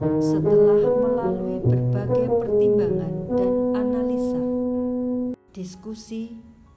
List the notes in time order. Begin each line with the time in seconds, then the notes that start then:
0.01 D#3
0.44 G#3
0.83 B3
1.21 F#3
1.64 B2
2.08 B3
2.28 A#3
2.46 G#3
2.87 F#3
3.28 B3